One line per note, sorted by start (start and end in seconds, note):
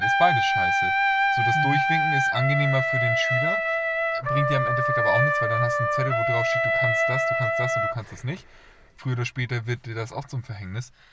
0.00 2.34 G5
2.34 4.21 E5
4.25 6.09 D5
6.09 7.96 E5